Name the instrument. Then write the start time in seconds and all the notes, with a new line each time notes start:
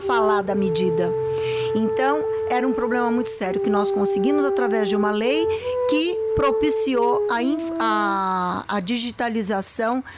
horn
0.00 G4
0.45 A4
3.43 G4
5.19 A4
5.61 B4
6.05 A4
6.91 G#4
7.34 E4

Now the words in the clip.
falar da medida. Então, era um problema muito sério que nós conseguimos através de uma lei que propiciou a, a, a, digitalização